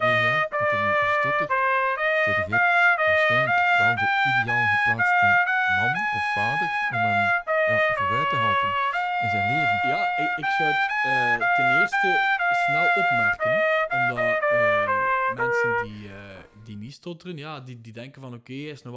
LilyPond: \new Staff \with { instrumentName = "trumpet" } { \time 4/4 \tempo 4 = 121 dis''4 d''2 c''4 | dis''4 f''4 dis''4 f''4 | g''4 gis''4 f''4 fis''4 | gis''2 f''4 dis''4 |
cis''2 f''2~ | f''4 g''4 gis''4 f''4 | g''4 f''2 dis''4 | f''8 dis''8 d''4 c''4 ais'4 | }